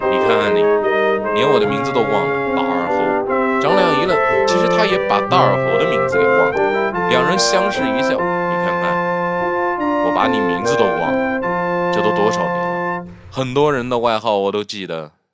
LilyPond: <<
  \new Staff \with { instrumentName = "trumpet" } { \time 4/4 \tempo 4 = 147 c''4. cis''8 dis''4 c''4 | f''1 | e''4 d''4 e''4 d''4~ | d''4 e''2 f''4 |
g''4 a''4 g''2 | a''1 | ais''4 a''4 g''2 | a''1 | }
  \new Staff \with { instrumentName = "horn" } { \time 4/4 g'4 gis'4 ais'4 gis'4~ | gis'2. g'4~ | g'2 c''2 | b'4 c''2. |
ais'4 a'4 d''4 c''4~ | c''1 | d''4 a'4 d''4 c''4~ | c''1 | }
  \new Staff \with { instrumentName = "trombone" } { \time 4/4 dis'1 | cis'2. d'4 | c'4 d'4 a'2 | g'2. c'4 |
d'8 e'8 f'2 e'4 | f'1~ | f'2. e'4 | f'1 | }
  \new Staff \with { instrumentName = "tuba" } { \time 4/4 c'8 ais8 gis4 g4 gis4 | cis2 c'4 b4 | c'4 b4 a8 g8 f4 | g4 c4 ais4 a4 |
g4 f4 ais4 c'4 | f2. f'4 | d'4 c'4 ais4 c'4 | f1 | }
>>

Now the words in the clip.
你看看你，连我的名字都忘了，大耳猴。张亮一愣，其实他也把大耳猴的名字给忘了。两人相视一笑，你看看，我把你名字都忘了，这都多少年了？很多人的外号我都记得，